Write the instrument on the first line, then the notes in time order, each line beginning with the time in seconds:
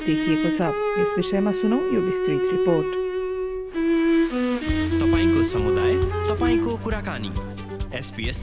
viola
0.00 D#4
0.63 G#4
1.19 F#4
3.74 E4
4.30 B3
4.61 D#4
4.89 E4
5.49 F#4
6.10 G#4
6.39 E4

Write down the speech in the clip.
देखिएको छ। यस विषयमा सुनौ यो विस्तृत रिपोर्ट। तपाईँको समुदाय तपाईँको कुराकानी। एसपिएस